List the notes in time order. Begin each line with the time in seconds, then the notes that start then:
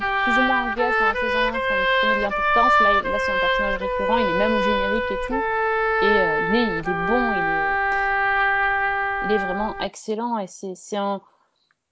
0.00 G4
0.78 A4
1.14 B4
1.53 C5
2.30 D5
3.03 C5
3.80 B4
5.30 A4
6.84 G4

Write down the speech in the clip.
plus ou moins en guest dans la saison 1, enfin il prenait de l'importance. Là, là c'est un personnage récurrent, il est même au générique et tout, et euh, il est, il est bon, il est, il est vraiment excellent et c'est, un,